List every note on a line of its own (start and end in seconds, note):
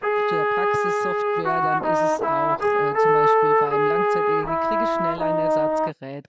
0.02 1.44 G#4
1.44 1.81 F#4
1.82 2.19 D#4
2.22 2.59 E4
2.59 2.95 G#4
2.95 3.69 A4
3.70 4.44 G#4
4.46 5.18 E4
5.18 5.91 D#4